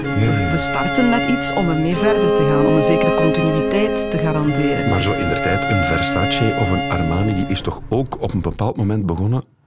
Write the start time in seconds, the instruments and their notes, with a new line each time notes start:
0.00 tuba C#3, cello C#4, viola G#4, violin F5
1.92 tuba G#3, cello C4, violin D#5
4.43 tuba C#3, cello C#4, violin F5